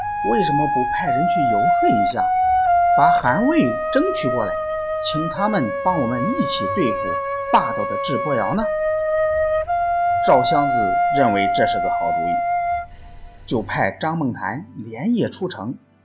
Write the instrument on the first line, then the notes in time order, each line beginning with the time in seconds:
flute
0.00 G#5
1.05 F5
2.13 F#5
2.66 F5
3.22 D#5
5.35 C#5
8.57 D#5
9.66 F5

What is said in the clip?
为什么不派人去游说一下，把韩魏争取过来，请他们帮我们一起对付？”霸道的智伯瑶呢？赵襄子认为这是个好主意，就派张孟谈连夜出城，